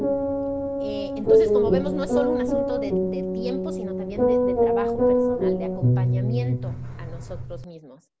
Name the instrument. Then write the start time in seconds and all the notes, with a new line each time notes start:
tuba
0.00 C#4
1.26 A3
1.45 G#3
1.68 F#3
2.09 B3
2.48 C#4
2.89 F#3
4.18 B3
4.56 A#3
4.98 B3
5.40 F#3
5.81 B2